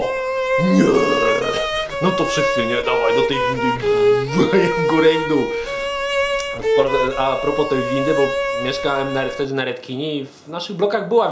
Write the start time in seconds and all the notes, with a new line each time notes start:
0.01 C5
0.94 C#5
1.41 D#5
1.90 C#5
2.83 A#4
3.31 B4
3.55 A#4
3.81 G#4
4.27 A#4
5.65 C#5
6.62 A4
6.86 B4
7.10 C#5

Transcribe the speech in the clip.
Nie! No to wszyscy, nie? Dawaj do tej windy i w górę i w dół. A, propos tej windy, bo mieszkałem na, wtedy na Redkinie i w naszych blokach była